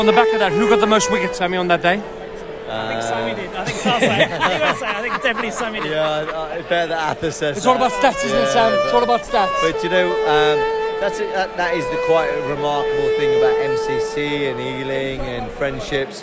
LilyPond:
\new Staff \with { instrumentName = "violin" } { \time 4/4 \tempo 4 = 128 a'4 gis'4 b'4 a'4~ | a'1~ | a'1~ | a'1~ |
a'8. b'8 cis''8 d''2 cis''16~ | cis''8. a'2.~ a'16~ | a'8. b'2 a'4~ a'16~ | a'1 | }